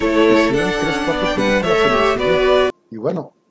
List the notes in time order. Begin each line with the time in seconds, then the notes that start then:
0.00 A3 E4 A4 C#5
0.53 D4 F#5
0.83 C#4
1.07 B3 D5
1.24 G5
1.35 G3 B4 F#5
1.62 A3 A4 C#5 E5
1.90 G4
2.16 B3 F#4 B4 D5